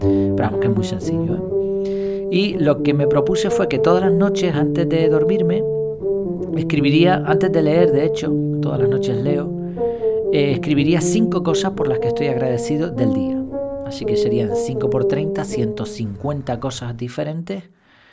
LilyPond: \new Staff \with { instrumentName = "tuba" } { \time 4/4 \tempo 4 = 120 g,4 g8 fis8 e8 fis8 g4~ | g4 fis8 d8 a4 ais8 a8 | g4 d4 a2 | g8 f16 fis16 e8 d4 g4 a8~ |
a8 d4 g4 f4 ais8 | a8 g8 f8 dis8 f4 g8 a8 | ais2 c'4 cis'4 | gis4 ais8 gis8 g4 gis4 | }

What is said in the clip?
Pero vamos, que es muy sencillo. ¿eh? Y lo que me propuse fue que todas las noches antes de dormirme, escribiría, antes de leer, de hecho, todas las noches leo, eh, escribiría cinco cosas por las que estoy agradecido del día. Así que serían 5 por 30, 150 cosas diferentes